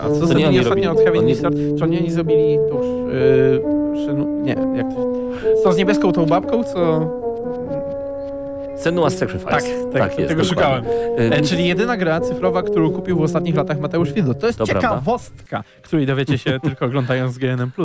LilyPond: \new Staff \with { instrumentName = "tuba" } { \time 4/4 \tempo 4 = 133 d8 e8 fis8 g8 a4 d4 | e4 a4 b4 a4 | d'2 c'4 b4 | a4 d'4~ d'16 cis'8. b4 |
ais8 b8 cis'2. | fis4 b4 cis'4 fis4 | ais4 b8 cis'8 fis4 b8 ais8 | gis8 fis8 f4 fis4 cis4 | }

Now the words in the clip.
A co To zrobili oni ostatnio robili. od Heavenly Oni- Sword? Czy oni, oni zrobili tą sz, y, szynu... Nie, jak to się... Co z niebieską tą babką, co... Senua's Sacrifice. Tak, tak, jest, tego dokładnie. szukałem. E, E, czyli jedyna gra cyfrowa, którą kupił w ostatnich latach Mateusz Widut. To jest To prawda. ciekawostka, której dowiecie się tylko oglądając GNM+.